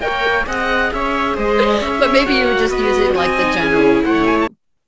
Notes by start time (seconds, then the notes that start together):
0.00 A#3 A#4 C#5 G5
0.46 C4 G#4 D#5 F#5
0.92 C#4 C#5 E5
1.35 G#3 C5 D#5
1.81 C#4 C#5 E5
2.25 A#3 F#4 F#5
2.68 B3 B4 D#5
3.15 C4 D#5 G#5
3.37 D#4
3.57 C#4 E4 G#4
4.04 A3 C#5 F#5
4.26 G#5
4.40 A5